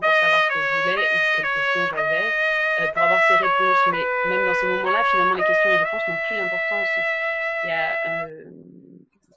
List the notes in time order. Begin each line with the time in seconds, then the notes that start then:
0.02 D#5
0.49 C#5
0.96 D#5
1.43 C#5
1.96 D#5
2.95 E5
3.42 C#5
3.92 B4
4.85 C#5
5.38 D#5
5.84 E5